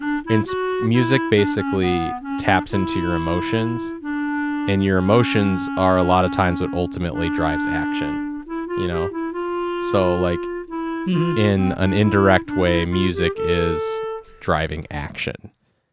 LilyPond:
\new Staff \with { instrumentName = "clarinet" } { \time 4/4 \tempo 4 = 135 d'8 e'8 fis'4 e'4 d'8 cis'8 | b4 cis'8 d'8 e'2~ | e'4 d'2 cis'4~ | cis'1 |
d'2. e'8 f'8 | g'8 e'8 f'2. | e'4 f'4 c'8 d'8 e'4 | d'8 e'8 f'8 g'8 a'2 | }